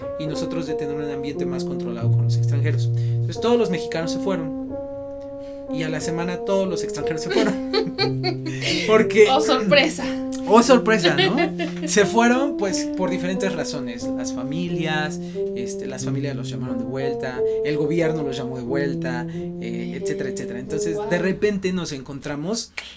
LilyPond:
\new Staff \with { instrumentName = "tuba" } { \time 4/4 \tempo 4 = 90 cis'8 c'8 ais4 f4 ais,4~ | ais,4 ais4 c'4 cis'4~ | cis'8 c'8 ais4 gis8 ais8 c'4 | c4 f8 g8 a8 f8 c'4 |
f2 f'8 e'8 d'8 c'8 | b4 c'4 f4 g4 | c4 c'8 ais8 a4 ais4 | e4 f4 g4 gis4 | }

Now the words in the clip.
y nosotros de tener un ambiente más controlado con los extranjeros. Entonces todos los mexicanos se fueron y a la semana todos los extranjeros se fueron. porque Oh, sorpresa. Oh, sorpresa, ¿no? Se fueron pues por diferentes razones, las familias, este, las familias los llamaron de vuelta, el gobierno los llamó de vuelta, eh, etcétera, etcétera. Entonces, de repente nos encontramos